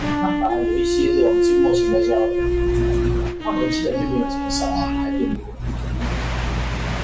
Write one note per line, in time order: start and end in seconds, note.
0.01 0.49 D4
0.49 3.40 F4
3.40 3.88 D#4
3.93 5.35 C#4